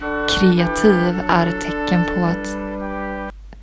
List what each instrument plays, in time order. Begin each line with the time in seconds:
0.00 bassoon D3, clarinet D4, oboe F#4, flute A4
0.54 bassoon E3, oboe G4
1.11 bassoon F#3, oboe A4
1.65 bassoon D3
2.22 bassoon G3, flute B4
2.79 oboe G4